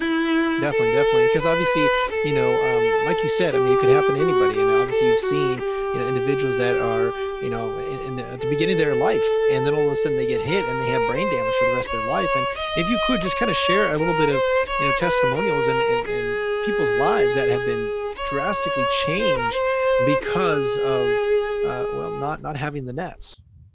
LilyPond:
\new Staff \with { instrumentName = "violin" } { \time 4/4 \tempo 4 = 86 e'4 a'4 b'4 a'4~ | a'4 g'4 fis'8 g'8 a'8 fis'8 | g'1 | a'2. ais'4 |
c''4 cis''4 dis''4 cis''4 | ais'8 c''8 cis''8 b'8 ais'4 gis'4~ | gis'2 cis''4. c''16 ais'16 | c''4 gis'2. | }